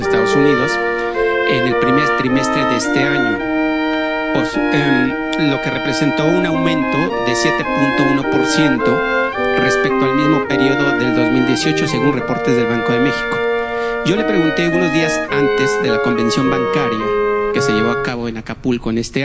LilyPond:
<<
  \new Staff \with { instrumentName = "oboe" } { \time 4/4 \tempo 4 = 106 d''2 c''4 d''4 | dis''4 f''4 g''2 | gis''4 g''2. | gis''8 ais''4 gis''4 g''4 f''8~ |
f''8 g''4 dis''4 f''4 g''8~ | g''4. f''2~ f''8~ | f''4 fis''4 gis''4 fis''4 | f''8 dis''2~ dis''8 f''4 | }
  \new Staff \with { instrumentName = "trumpet" } { \time 4/4 ais'2 c''4 ais'4 | a'4 ais'2.~ | ais'2.~ ais'8 c''8~ | c''8 d''4 c''4 ais'4 c''8~ |
c''8 d''4 c''4 ais'4.~ | ais'8 dis''8 c''8 d''2~ d''8~ | d''4 dis''2 c''4 | cis''2 c''4 cis''4 | }
  \new Staff \with { instrumentName = "horn" } { \time 4/4 g'4 f'2. | dis'4 f'4 dis'2 | f'4 dis'2.~ | dis'8 f'4 dis'8 f'8 g'8 d'8 c'8~ |
c'8 g'4. gis'8 g'8 f'8 dis'8 | f'8 g'8 a'8 ais'2~ ais'8~ | ais'2 dis'4 gis'4~ | gis'4 ais'4 gis'2 | }
  \new Staff \with { instrumentName = "tuba" } { \time 4/4 g8 a8 ais4 a4 ais4 | c'4 d'4 dis'2 | d'4 dis'2 d'8 c'8~ | c'8 ais4 c'8 d'8 dis'4 a8~ |
a8 b4 c'4 d'4 dis'8~ | dis'8 dis4 ais2~ ais8~ | ais4 dis'8 cis'8 c'8 ais8 gis4 | cis'4 fis4 gis4 cis4 | }
>>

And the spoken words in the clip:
Estados Unidos en el primer trimestre de este año, em, lo que representó un aumento de 7.1% respecto al mismo periodo del 2018, según reportes del Banco de México. Yo le pregunté unos días antes de la convención bancaria que se llevó a cabo en Acapulco en este